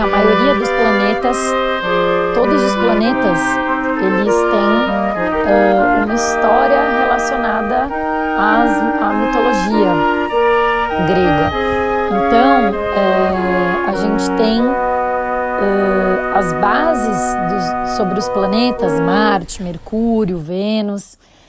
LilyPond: <<
  \new Staff \with { instrumentName = "flute" } { \time 4/4 \tempo 4 = 99 d''4 f''4 dis''4 d''4~ | d''4 c''2 d''4 | dis''4 f''4 dis''2~ | dis''4 g''2 gis''4 |
ais''2 g''4 gis''4 | f''4 dis''4 cis''4 ais'4 | dis''1~ | dis''2. cis''4 | }
  \new Staff \with { instrumentName = "oboe" } { \time 4/4 b'4 d''4 c''2 | b'4 g'4. a'8 ais'4~ | ais'8 gis'16 g'16 gis'8 f'8 g'2~ | g'4 ais'2 c''4 |
ais'4 d''4 dis''2 | cis''4 c''4 gis'4 fis'4~ | fis'1~ | fis'1 | }
  \new Staff \with { instrumentName = "clarinet" } { \time 4/4 g'2. gis'4 | g'8 f'8 dis'2 f'4 | ais8 dis'4 d'8 ais2~ | ais4 dis'2. |
f'4 ais'2 gis'4~ | gis'4. fis'8 f'4 cis'4 | b1~ | b2. cis'4 | }
  \new Staff \with { instrumentName = "bassoon" } { \time 4/4 g4 b4 c'4 f4 | g4 c4 c'4 ais8 gis8 | g8 f16 dis16 ais8 ais,8 dis2~ | dis4 dis'4 d'4 c'4 |
d'4 ais4 dis'8 d'8 c'4 | cis'4 gis4 cis4 fis4 | b2 b,2~ | b,2 b4 ais4 | }
>>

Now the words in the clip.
A maioria dos planetas, todos os planetas, eles têm uh, uma história relacionada às, à mitologia grega. Então, é, a gente tem uh, as bases dos, sobre os planetas Marte, Mercúrio, Vênus,